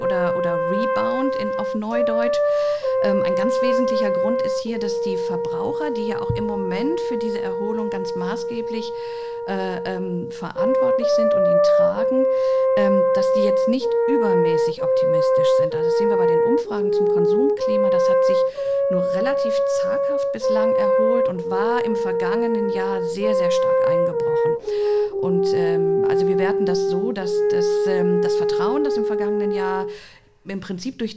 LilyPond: \new Staff \with { instrumentName = "horn" } { \time 4/4 \tempo 4 = 64 c''2 d''4 c''4~ | c''4 ais'2.~ | ais'2.~ ais'16 c''8 d''16~ | d''8. c''2 ais'4 c''16~ |
c''8. ais'4 gis'4 c''4 cis''16~ | cis''4.~ cis''16 c''4 ais'4~ ais'16~ | ais'8. c''4 ais'8 gis'8 g'4~ g'16~ | g'4 gis'2. | }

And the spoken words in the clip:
oder, oder Rebound in, auf Neudeutsch. Ähm, ein ganz wesentlicher Grund ist hier, dass die Verbraucher, die ja auch im Moment für diese Erholung ganz maßgeblich äh, ähm, verantwortlich sind und ihn tragen, ähm, dass die jetzt nicht übermäßig optimistisch sind. Also das sehen wir bei den Umfragen zum Konsumklima. Das hat sich nur relativ zaghaft bislang erholt und war im vergangenen Jahr sehr, sehr stark eingebrochen. Und ähm, also wir werten das so, dass das, ähm, das Vertrauen, das im vergangenen Jahr im Prinzip durch